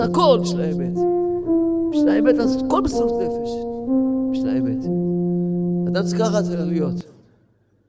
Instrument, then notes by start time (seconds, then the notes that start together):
tuba
0.00 F3
0.95 F4
1.46 E4
1.91 D4
2.41 C4
2.92 A#3
3.86 C4
4.83 F3